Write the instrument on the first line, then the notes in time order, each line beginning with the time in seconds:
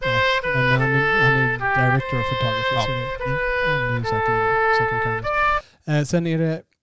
oboe
0.01 C5
0.43 B4
0.79 A4
1.59 G4
1.99 C5
3.19 B4
4.03 A4
5.22 D5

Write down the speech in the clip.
Nej. Men han är, han är director of photography. Ja. Så det, Mm. Han är ju säkerligen second cameras. Eh, sen är det,